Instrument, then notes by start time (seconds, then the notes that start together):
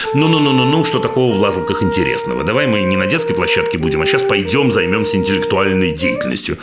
horn
0.03 A4
1.27 A#4
2.51 C5
3.15 A#4
3.80 G4
4.43 A#4
5.99 C5
6.15 D5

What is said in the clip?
ну-ну-ну-ну-ну, что такого в лазалках интересного. Давай мы не на детской площадке будем, а сейчас пойдем займемся интеллектуальной деятельностью.